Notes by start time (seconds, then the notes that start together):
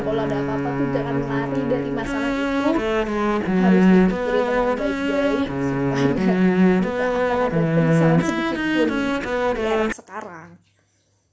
0.00 C#3
2.06 C#4
2.76 A3
3.07 G#3
3.46 F#3
4.10 B3
4.77 C#4
5.48 C#3
6.16 F#3
6.83 B3
7.51 E3
8.21 E4
8.55 D#4
8.88 C#4
9.24 B3
9.55 A3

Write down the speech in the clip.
kalau ada apa-apa tuh jangan lari dari masalah itu. Harus dipikirin dengan baik-baik supaya nggak akan ada penyesalan sedikit pun di era sekarang.